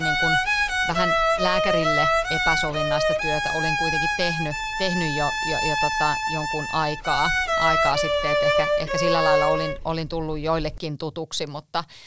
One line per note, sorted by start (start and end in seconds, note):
0.00 0.45 F#5
0.46 0.68 G#5
0.68 0.91 F#5
0.94 1.37 E5
1.37 1.82 D#5
1.82 2.24 E5
2.24 2.69 F#5
2.73 3.18 D#5
3.18 4.50 G#5
4.50 7.00 A5
7.04 7.47 F#5
7.47 7.93 E5
7.93 8.84 D5
8.87 9.78 C#5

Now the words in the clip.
niin kuin vähän lääkärille epäsovinnaista työtä olin kuitenkin tehnyt, tehnyt jo, jo, jo tota, jonkun aikaa, aikaa sitten, että ehkä, ehkä sillä lailla olin, olin tullut joillekin tutuksi, mutta,